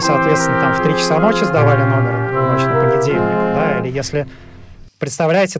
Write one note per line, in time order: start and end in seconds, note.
0.00 0.77 E3
0.00 1.56 C4
0.00 1.16 G4
0.00 0.39 C5
0.39 0.77 A#4
0.77 1.54 F3
0.77 1.56 G#4
1.16 2.31 F4
1.54 2.31 A#2
1.54 2.31 C#4
1.54 3.08 G4
2.31 3.08 C3
2.31 2.69 C4
2.31 3.10 E4
2.71 3.10 A#3
3.08 3.87 F3
3.08 3.88 G#3
3.08 3.87 C4
3.08 3.85 F4